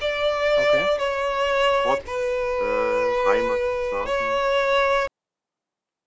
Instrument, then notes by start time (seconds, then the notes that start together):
violin
0.00 D5
0.98 C#5
2.06 B4
4.06 C#5